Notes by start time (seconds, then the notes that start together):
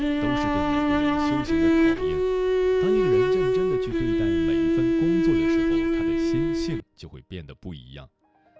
0.00 D4
1.48 E4
1.97 F#4
3.91 E4